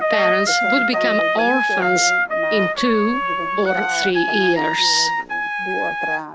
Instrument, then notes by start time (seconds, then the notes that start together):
trumpet
0.00 D#5
0.46 F5
0.92 D#5
1.38 G#5
1.81 F5
2.29 D#5
2.76 C#5
3.65 F#5
4.14 G#5
4.55 A#5
5.28 G#5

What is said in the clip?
parents would become orphans in two or three years.